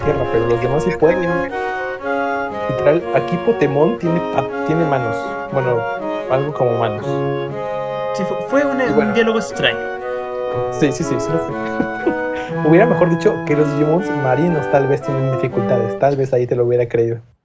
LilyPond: <<
  \new Staff \with { instrumentName = "clarinet" } { \time 4/4 \tempo 4 = 120 cis''2 gis''4 fis''4 | f''4 dis''4 cis''2 | dis''4 f''2 fis''8 f''8 | dis''8 cis''8 dis''4 cis''4 dis''4~ |
dis''4 f''2 fis''4 | dis''2 e''4 fis''4~ | fis''4 gis''2 e''4 | fis''4 g''4 e''4 d''4 | }
  \new Staff \with { instrumentName = "horn" } { \time 4/4 gis'4 ais'4 c''4 ais'8 c''8 | cis''4 c''4 ais'2 | gis'2 cis''2~ | cis''4 c''4 gis'4 c''4~ |
c''4 cis''2. | b'4. a'8 gis'4 cis''4 | b'2. a'4~ | a'4 g'4 c''4 b'4 | }
  \new Staff \with { instrumentName = "saxophone" } { \time 4/4 f'2 dis'8 f'8 fis'4 | gis'4. fis'8 f'4 fis'8 f'8 | dis'4 cis'2 ais'4 | dis'8 f'8 fis'4 f'4 gis'4~ |
gis'2. fis'4~ | fis'2 e'2 | dis'4 e'2. | d'2 e'8 f'8 g'4 | }
  \new Staff \with { instrumentName = "double bass" } { \time 4/4 cis'8 c'8 ais4 c'8 cis'8 dis'4 | cis'4 gis4 ais2 | c'4 cis'8 c'8 ais8 gis8 fis4 | gis2 cis4 gis4~ |
gis4 cis'4 b4 ais4 | b4 b,4 cis'8 b8 a4 | b4 e2 cis'4 | d'4 b4 c'4 g4 | }
>>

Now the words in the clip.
tierra, pero los demás sí pueden. Literal, aquí Potemon tiene, pa- tiene manos. Bueno, algo como manos. Sí, fue, fue una- Y bueno. un diálogo extraño. Sí, sí, sí, sí lo fue. hubiera mejor dicho que los Digimons marinos tal vez tienen dificultades. Tal vez ahí te lo hubiera creído.